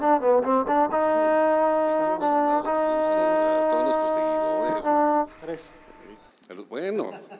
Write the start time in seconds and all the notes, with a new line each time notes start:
0.00 D4
0.20 B3
0.43 C4
0.67 D4
0.91 D#4
2.20 D4
2.65 D#4
4.83 D4